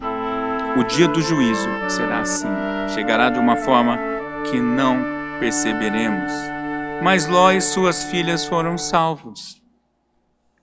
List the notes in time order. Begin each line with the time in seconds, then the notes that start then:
0.00 A2 C4 E4 A4
0.62 A3
0.90 D4 B4
1.18 E4 A4 C5
1.50 G3
1.79 F#3 D4 D5
2.39 G3 A#4 E5
3.00 D3 A4 F5
3.60 A3 E5
3.91 C#4
4.18 D3 D4 D5
5.39 F#5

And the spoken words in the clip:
O dia do juízo será assim. Chegará de uma forma que não perceberemos. Mas Ló e suas filhas foram salvos.